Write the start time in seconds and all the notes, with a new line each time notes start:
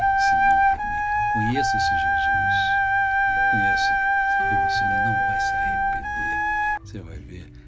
0.00 G5
0.77 G#5
1.54 G5
6.02 G#5